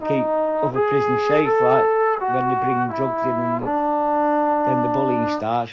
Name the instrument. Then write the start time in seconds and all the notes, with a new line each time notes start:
trombone
0.00 D#4
0.74 G#4
1.46 A4
2.19 F#4
2.89 E4
3.64 D4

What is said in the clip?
keep other prisoners safe, like when they bring drugs in and the, then the bullying starts,